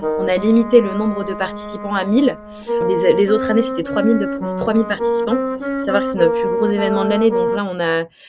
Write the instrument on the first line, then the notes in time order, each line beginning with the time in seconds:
bassoon
0.00 D#3
0.35 G#3
2.66 A#3
3.26 C4
3.82 C#4
4.40 F#3
4.70 G#3
4.98 A#3
5.29 C4
5.60 C#4
5.86 C4
6.16 A#3
6.75 A3
7.29 A#3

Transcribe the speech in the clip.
On a limité le nombre de participants à 1000 les, autres années, c'était 3000, de, 3000 participants. Il faut savoir que c'est notre plus gros événement de l'année. Donc là, on a,